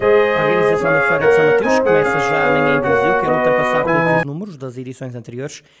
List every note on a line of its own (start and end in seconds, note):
0.00 0.79 G#3
0.00 1.20 G#4
0.00 0.80 C5
0.00 0.79 D#5
0.79 1.20 C#4
0.79 1.61 C#5
0.79 1.20 F5
1.20 1.63 A#3
1.20 1.61 A#4
1.20 1.60 F#5
1.61 1.83 C4
1.61 1.84 D#4
1.61 2.05 C5
1.61 1.82 G#5
1.83 2.03 G#3
1.83 2.82 G#4
1.83 2.04 F#5
2.03 2.42 C#4
2.03 3.25 C#5
2.03 2.83 F5
2.42 2.83 B3
2.82 3.25 A#3
2.82 3.84 F#4
2.82 3.24 F#5
3.25 3.84 B3
3.25 4.23 B4
3.25 3.86 D#5
3.84 4.23 E3
3.84 4.06 E4
3.84 4.23 G#5
4.06 4.23 D#4